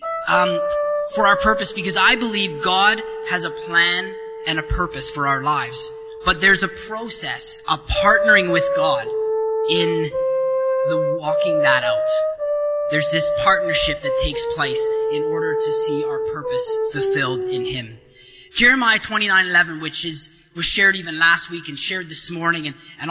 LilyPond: \new Staff \with { instrumentName = "horn" } { \time 4/4 \tempo 4 = 108 e''8 d''4. cis''4 a'4~ | a'1~ | a'1~ | a'2~ a'16 d''4 cis''8.~ |
cis''16 a'2 c''4.~ c''16~ | c''16 d''4 dis''4 d''4.~ d''16~ | d''4~ d''16 c''8 ais'8 a'4.~ a'16~ | a'4. b'8 a'8 g'8 fis'4 | }